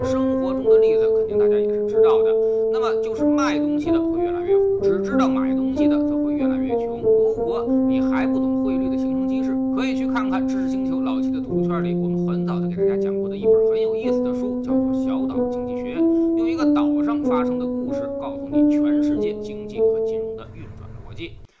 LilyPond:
\new Staff \with { instrumentName = "tuba" } { \time 4/4 \tempo 4 = 94 c'4 a4 gis4 a4~ | a4 d'4 e'8 f'8 g'8 g8 | c'4 d'4 c'8 ais8 a8 ais8 | c'1~ |
c'2 f2 | g4 a4 b4 c'4 | b4 e'4 d'4 b4 | cis'4 d'4 gis4 a4 | }